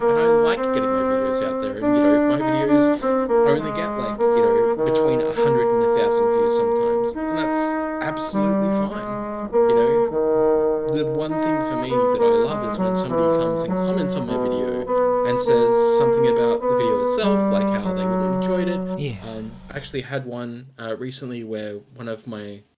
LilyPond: \new Staff \with { instrumentName = "bassoon" } { \time 4/4 \tempo 4 = 101 ais4 c'2 d'4 | dis'8 d'8 c'8 ais8 gis4 ais4 | dis4 ais2. | dis'2 g4 gis4 |
ais4 dis2 dis'4 | b8 ais8 gis8 fis8 e4 fis4 | b,4 b4 ais2 | b4 g4 fis2 | }